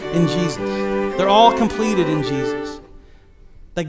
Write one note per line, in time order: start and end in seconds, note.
0.00 0.56 D3
0.00 1.12 D4
0.00 0.56 F#4
0.00 0.56 D5
0.56 1.11 G3
0.56 1.39 G4
0.56 1.10 B4
1.10 1.65 A3
1.10 1.66 C4
1.10 1.65 C5
1.39 1.67 F#4
1.65 1.93 B3
1.65 2.77 D4
1.65 2.80 G4
1.65 2.23 B4
1.93 2.20 C4
2.23 2.79 D4
2.23 2.79 A4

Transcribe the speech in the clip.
in Jesus, they're all completed in Jesus. That